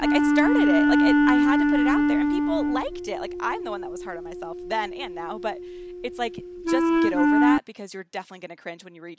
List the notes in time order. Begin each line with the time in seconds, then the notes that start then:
0.00 D4
2.82 F4
6.64 E4
7.12 D4